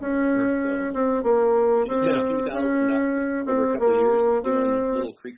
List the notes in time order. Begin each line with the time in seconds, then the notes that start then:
0.00 C#4
0.93 C4
1.23 A#3
1.87 C4
2.52 C#4
3.45 C4
3.79 A#3
4.42 C4